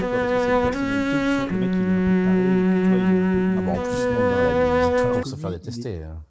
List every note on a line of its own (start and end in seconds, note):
0.00 0.73 B3
0.73 1.48 C#4
1.50 3.74 F#3
3.74 5.23 B3